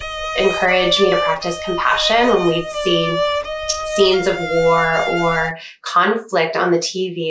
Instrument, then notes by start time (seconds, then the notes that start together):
violin
0.00 D#5
0.67 D5
1.41 D#5
2.73 D5
3.44 D#5
4.13 F5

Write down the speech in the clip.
encourage me to practice compassion when we'd see scenes of war or conflict on the TV.